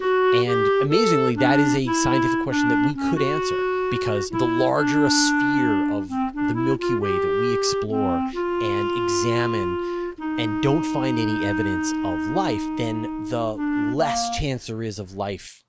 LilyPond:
\new Staff \with { instrumentName = "clarinet" } { \time 4/4 \tempo 4 = 133 fis'4 g'4 a'4 d'4 | e'4. d'4 cis'8 fis'4~ | fis'4. e'4 d'4.~ | d'4. c'8 d'8 e'8 f'8 g'8~ |
g'4. c'4 f'4.~ | f'2~ f'8 dis'4.~ | dis'1~ | dis'2 d'4 ais4 | }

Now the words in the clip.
And amazingly, that is a scientific question that we could answer because the larger a sphere of the Milky Way that we explore and examine and don't find any evidence of life, then the less chance there is of life